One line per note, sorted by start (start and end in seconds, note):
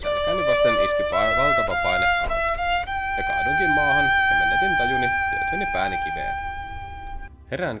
0.03 1.12 D5
1.12 1.69 E5
1.69 2.26 F5
2.29 2.57 E5
2.57 2.85 F5
2.86 7.28 G5